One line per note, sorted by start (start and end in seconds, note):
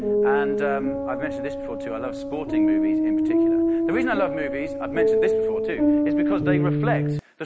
0.00 0.82 G#3
0.82 2.46 C#4
2.48 3.28 D#4
3.28 4.10 E4
4.12 4.94 C#4
4.94 5.76 A3
5.77 6.38 D4
6.39 7.19 D3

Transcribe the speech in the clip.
And um, I've mentioned this before too. I love sporting movies in particular. The reason I love movies, I've mentioned this before too, is because they reflect the